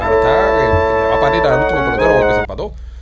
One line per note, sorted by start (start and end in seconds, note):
0.00 1.95 A3
0.00 1.46 E4
0.00 1.95 C#5
0.00 1.48 A5
1.47 1.71 D#4
1.47 1.98 F#5
1.74 1.97 C#4
1.95 2.44 G#3
1.95 2.45 D#4
1.95 2.43 C5
1.95 2.21 G#5
2.21 2.45 F#5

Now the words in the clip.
Ahora está, eh, le va a parir al último pelotero con el que se empató.